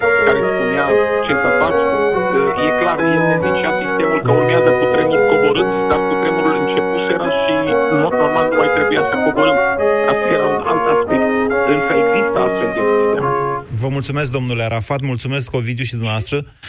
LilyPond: <<
  \new Staff \with { instrumentName = "trumpet" } { \time 4/4 \tempo 4 = 141 f''4 dis''2 f''4 | fis''4.~ fis''16 e''16 dis''4 gis''4 | fis''4. e''8 dis''2 | f''4 fis''2.~ |
fis''4 gis''4 fis''4 dis''4 | f''4 fis''4 f''4 dis''4~ | dis''4 cis''4 dis''4 f''4~ | f''4 dis''2 cis''4 | }
  \new Staff \with { instrumentName = "horn" } { \time 4/4 cis''2 c''4 cis''4~ | cis''4 b'8 ais'8 b'2~ | b'4 ais'4 fis'2 | gis'4 ais'2.~ |
ais'4 cis''2 b'4~ | b'4 cis''8 dis''8 cis''2 | c''4 ais'4 gis'2 | ais'2 gis'2 | }
  \new Staff \with { instrumentName = "trombone" } { \time 4/4 ais'2 gis'2 | cis'4 fis'2 e'8 dis'8 | cis'8 b8 cis'4 b2~ | b4 cis'2.~ |
cis'4 e'4 cis'4 fis'4 | gis'4 fis'8 dis'8 f'8 fis'8 gis'4~ | gis'8 fis'8 f'4 dis'4 cis'4~ | cis'2 c'4 f'4 | }
  \new Staff \with { instrumentName = "tuba" } { \time 4/4 ais8 gis8 fis4 gis4 cis'8 b8 | ais8 gis8 fis4 b4 e4 | fis2 b,4 b8 ais8 | gis4 fis2.~ |
fis4 cis'4 ais4 b4 | ais8 gis8 ais8 c'8 cis'4 gis4~ | gis4 ais4 c'4 cis'4 | ais4 fis4 gis4 cis4 | }
>>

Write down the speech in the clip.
care spunea ce să faci. E clar, el ne zicea sistemul că urmează cu tremur coborâți, dar cu tremurul începuseră și în mod normal nu mai trebuia să coborâm. Asta era un alt aspect. Însă există astfel de sisteme. Vă mulțumesc, domnule Arafat, mulțumesc, Ovidiu și dumneavoastră.